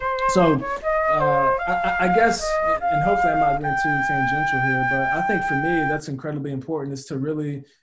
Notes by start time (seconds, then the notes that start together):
0.00 C5
0.59 C#5
0.82 D#5
1.19 C5
1.58 F5
2.38 D#5
2.79 F5
3.62 G5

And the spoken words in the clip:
So uh, I, I, guess, and hopefully I'm not being too tangential here, but I think for me, that's incredibly important is to really,